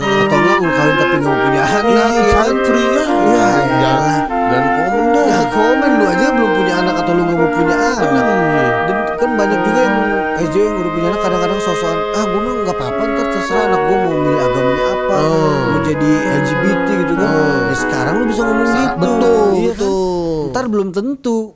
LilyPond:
<<
  \new Staff \with { instrumentName = "flute" } { \time 4/4 \tempo 4 = 98 ais''4 gis''4 g''4 f''4 | dis''4 f''4 g''4 f''4~ | f''4 g''2 f''4~ | f''4 dis''2 g''4~ |
g''4 dis''2.~ | dis''4 e''4 fis''4 dis''4~ | dis''4 cis''4 b'2 | ais'4 gis'2 fis'4 | }
  \new Staff \with { instrumentName = "oboe" } { \time 4/4 dis''8 d''8 c''4 ais'8 dis''4 d''8 | c''4 ais'2 a'4 | ais'2 c''2 | ais'8 f'8 g'2 ais'4~ |
ais'4 c''2.~ | c''4 cis''2 b'4~ | b'4 ais'4 gis'2 | fis'2 f'4 cis'4 | }
  \new Staff \with { instrumentName = "clarinet" } { \time 4/4 g'8 f'8 dis'8 f'8 g'8. gis'16 ais'8 gis'8 | g'4 f'4 dis'8 d'8 c'4 | d'4 dis'2. | d'4 ais2 dis'4~ |
dis'2 gis'2~ | gis'2 fis'2~ | fis'4. e'8 dis'4 cis'4~ | cis'4 dis'4 cis'8 b8 ais4 | }
  \new Staff \with { instrumentName = "bassoon" } { \time 4/4 g4 c'4 dis'4 ais4 | c'4 d'4 dis'4 f'4 | ais4 dis'8 d'8 c'8 ais8 gis4 | ais4 dis2~ dis8 f8 |
g8 dis8 gis2.~ | gis4 cis'4 ais4 b4~ | b4 fis4 gis8 fis8 f4 | fis4 b,4 cis4 fis,4 | }
>>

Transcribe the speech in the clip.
atau enggak udah kawin tapi nggak mau punya anak iya ya kan. free ya Iya, jangan, elah. jangan komen dah Ya komen lu aja belum punya anak atau lu nggak mau punya anak. Iya. Dan kan banyak juga yang SJ yang udah punya anak kadang-kadang sosokan ah gue mah nggak apa-apa ntar terserah anak gue mau milih agamanya apa Oh. mau jadi LGBT gitu kan ya sekarang lu bisa ngomong Seka- gitu betul, iya kan betul. ntar belum tentu